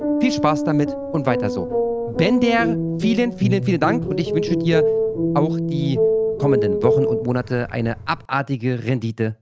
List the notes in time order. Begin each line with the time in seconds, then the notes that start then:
0.00 D4
0.85 C#4
1.27 B3
1.70 A#3
2.15 B3
2.58 E3
3.00 F#3
3.41 B2
3.81 E3
4.06 F#3
4.24 G#3
4.47 E3
4.71 A3
5.15 E3
5.94 A3
6.38 G#3
6.81 A3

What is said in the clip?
Viel Spaß damit und weiter so. Bender, vielen, vielen, vielen Dank und ich wünsche dir auch die kommenden Wochen und Monate eine abartige Rendite.